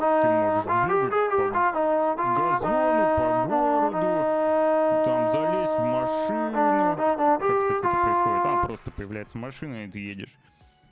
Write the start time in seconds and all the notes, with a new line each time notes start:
0.00 D#4
0.68 F4
0.88 G4
1.11 G#4
1.30 G4
1.54 F4
1.73 D#4
2.17 F4
2.63 D#4
3.48 D4
3.92 D#4
6.53 D4
6.97 D#4
7.18 D4
7.40 G4
7.83 F4